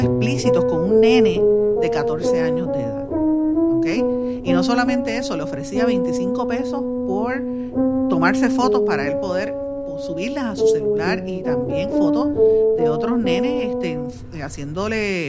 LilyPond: \new Staff \with { instrumentName = "tuba" } { \time 4/4 \tempo 4 = 136 b,4 b4 a4 gis4 | ais4 b4 cis'4 dis'4 | e'4 b4 c'4 cis'4~ | cis'4 b2.~ |
b4. c'2 gis8~ | gis8 cis'2.~ cis'8 | a8 gis8 fis4 b8 cis'8 d'4 | a4 ais4 b2 | }